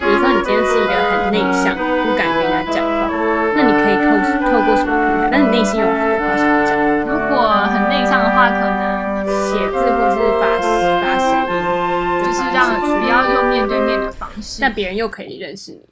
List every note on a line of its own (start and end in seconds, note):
0.00 0.42 C#4
0.00 0.45 F4
0.00 0.21 G#4
0.00 0.45 C#5
0.21 0.43 A#4
0.42 0.64 B3
0.42 0.89 F#4
0.42 1.32 B4
0.42 0.87 D#5
0.68 0.85 A#3
0.85 1.29 G#3
0.85 1.33 G#4
0.85 1.31 F5
1.30 1.74 F#3
1.30 1.75 C#4
1.30 1.75 A#4
1.30 2.19 F#5
1.75 2.20 B3
1.75 2.19 D#4
1.75 3.07 B4
2.19 2.64 E3
2.19 2.41 E4
2.19 2.41 G#5
2.41 2.63 D#4
2.41 2.63 F#5
2.63 3.10 G#3
2.63 3.51 E4
2.63 3.08 E5
3.08 3.53 A3
3.08 4.40 A4
3.08 3.52 C#5
3.51 3.97 D3
3.51 5.71 D4
3.51 4.41 F#5
3.97 4.19 D4
4.19 4.41 C#4
4.40 4.85 B3
4.40 4.84 B4
4.40 4.85 G5
4.84 5.29 A3
4.84 5.28 F#4
4.84 5.31 F#5
5.31 5.75 G3
5.31 5.75 B4
5.31 6.18 E5
5.72 6.19 A3
5.72 6.16 C#4
5.72 7.05 A4
6.18 7.51 D3
6.18 7.07 D4
6.18 7.06 F#5
7.05 7.52 A3
7.05 7.49 F#4
7.05 9.49 D5
7.49 9.72 G3
7.49 9.24 B3
7.49 9.25 G4
9.24 10.56 G4
9.24 9.70 B4
9.49 9.71 D#5
9.71 10.16 C4
9.71 12.80 C5
9.71 10.14 F5
10.14 10.60 A#3
10.14 10.57 E5
10.57 10.80 A3
10.57 11.22 F4
10.57 11.01 F5
10.80 11.02 F3
11.02 11.47 C4
11.02 11.46 G5
11.22 11.44 E4
11.46 12.36 F3
11.46 13.22 F4
11.46 13.22 A5
12.36 12.56 F4
12.56 12.78 E4
12.80 13.02 D4
12.80 13.68 D5
13.02 13.24 C4
13.22 13.66 B3
13.22 14.11 G4
13.22 13.66 G5
13.66 14.10 C4
13.66 14.12 C5
13.66 14.12 D#5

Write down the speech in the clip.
比如说，你今天是一个很内向、不敢跟人家讲话的，那你可以透透过什么平台？但你内心有很多话想讲，如果很内向的话，可能写字或是发发声音就是让不要，用面对面的方式。但别人又可以认识你。